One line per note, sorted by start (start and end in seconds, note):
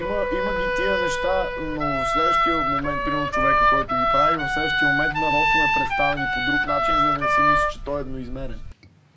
0.00 1.79 B4
1.79 2.82 E5
2.83 3.32 C#5
3.32 3.83 D5
3.88 4.38 E5
4.38 5.14 F#5
5.14 5.90 A5
5.90 6.15 G5
6.16 6.67 F#5
6.67 7.18 E5
7.20 7.72 D5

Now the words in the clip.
Има, има ги тия неща, но в следващия момент, примерно човека, който ги прави, в следващия момент нарочно е представен и по друг начин, за да не си мисли, че той е едноизмерен.